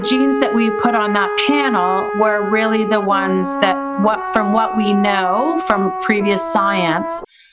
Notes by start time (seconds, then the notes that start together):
0.00 G#4
3.09 C#4
4.13 F#4
6.19 E4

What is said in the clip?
genes that we put on that panel were really the ones that what from what we know from previous science